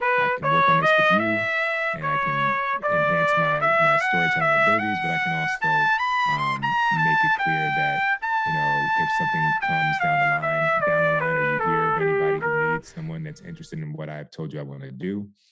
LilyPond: \new Staff \with { instrumentName = "trumpet" } { \time 4/4 \tempo 4 = 150 b'4 cis''4 dis''4 e''4~ | e''4 cis''2 d''4~ | d''4 e''4 fis''4 e''4 | fis''2 a''4 b''4 |
c'''8 ais''4 a''4 g''4.~ | g''8 a''2.~ a''8 | g''4 f''4 e''4 d''4 | b'4 a'4 g'4 ais'4 | }